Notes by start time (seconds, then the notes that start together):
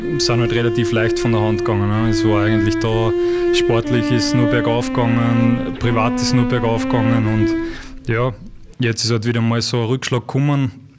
0.00 F4
1.91 E4
2.90 F4
3.83 D4
4.78 C4
5.81 B3
6.75 C4
7.24 E4